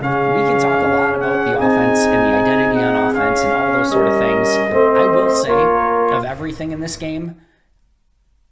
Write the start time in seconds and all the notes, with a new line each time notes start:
0.00 C#3 C#4 G#4 F5
0.81 C#4
1.20 F#5
1.58 C4 D#4 G#5
2.75 F#5
3.14 C#4 F5
3.90 G3 A#4 D#5
4.70 A3 C4 C5
5.45 A#3 F4 A#4 C#5